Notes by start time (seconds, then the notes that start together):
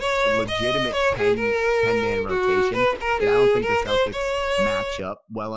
0.00 C#5
0.47 D#5
0.92 C#5
1.18 G#4
1.36 A#4
2.29 F#4
2.73 B4
3.00 A#4
3.19 G#4
3.62 A#4
3.86 C5
4.12 C#5